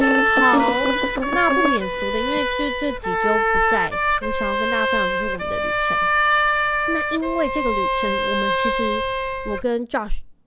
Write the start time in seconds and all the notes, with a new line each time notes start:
0.00 A4
0.58 B4
1.21 C#5
1.80 B4
3.02 A4
3.91 D5
4.21 C5
5.38 D5
7.21 C5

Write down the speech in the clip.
好，那不免俗的，因为就这几周不在，我想要跟大家分享就是我们的旅程。那因为这个旅程，我们其实 我跟 Josh